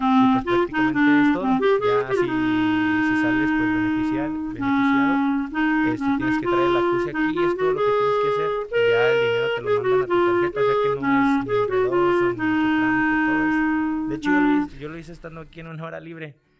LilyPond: \new Staff \with { instrumentName = "clarinet" } { \time 4/4 \tempo 4 = 131 c'4 f'8 dis'8 d'4 c'8 g'8 | gis'8 g'16 f'16 dis'2.~ | dis'2 cis'2 | dis'4 cis'8 dis'8 f'4. dis'8 |
f'8 fis'8 gis'2 ais'4~ | ais'4 gis'8 fis'8 f'4 gis'4 | cis'4 gis'8 fis'8 f'4 dis'4~ | dis'2. d'4 | }